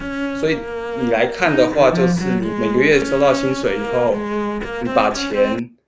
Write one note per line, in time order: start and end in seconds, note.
0.00 0.47 C#4
0.49 1.45 A#3
1.45 1.70 D#4
1.75 1.92 D#3
1.92 2.17 F3
2.19 2.43 F#3
2.43 2.91 G#3
2.94 3.66 C#4
3.66 4.12 A#3
4.12 4.61 G#3
4.63 4.85 A#3
4.85 5.10 C4
5.14 5.34 C#4
5.34 5.58 C4